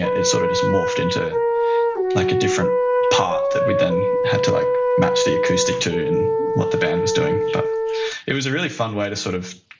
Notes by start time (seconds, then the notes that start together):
0.01 B4
1.31 A#4
1.96 F#4
2.59 B4
3.27 C#5
3.89 B4
5.89 A4